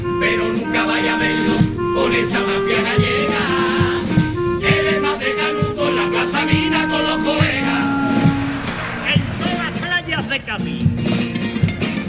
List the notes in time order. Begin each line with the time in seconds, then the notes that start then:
0.00 F4
0.60 D#4
1.74 F4
2.32 G4
2.87 G#4
3.47 F4
4.05 D#4
4.33 F4
4.60 G4
5.21 G#4
5.76 F4
6.37 D#4
7.50 C#4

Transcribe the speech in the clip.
pero nunca vaya a verlo con esa mafia gallega. Él es más de canuto en la plaza mina con los colegas. En todas las playas de Cádiz.